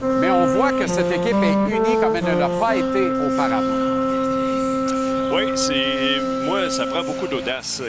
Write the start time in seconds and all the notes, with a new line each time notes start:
0.00 C4
0.85 F3
1.29 G3
1.70 A3
2.20 F3
2.65 C4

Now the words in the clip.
mais on voit que cette équipe est unie comme elle ne l'a pas été auparavant. Oui, c'est moi, ça prend beaucoup d'audace.